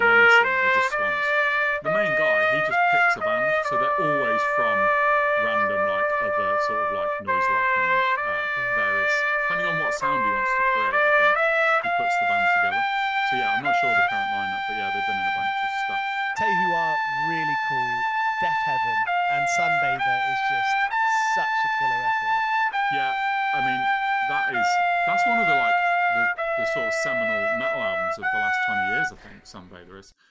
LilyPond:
\new Staff \with { instrumentName = "trumpet" } { \time 4/4 \tempo 4 = 66 ais'8 c''8 d''4 dis''4 f''8 dis''8 | d''1 | c''4 d''2 c''4 | d''8 e''8 f''4 g''4 f''8 g''8~ |
g''2 a''2~ | a''4 f''4 g''4 a''4~ | a''4 g''2 f''4~ | f''4 e''2 fis''4 | }